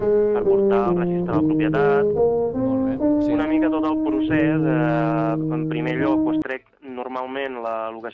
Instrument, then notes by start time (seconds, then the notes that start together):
tuba
0.00 G#3
0.44 G3
0.85 F3
1.31 D#3
1.72 G#3
2.15 A#3
2.53 C4
3.00 D4
3.42 D#4
4.29 D#3
5.99 D#4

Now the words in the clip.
per portar al registre de la propietat, Molt bé. O Sí. Una mica tot el procés, eh, en primer lloc pues, trec normalment la, el que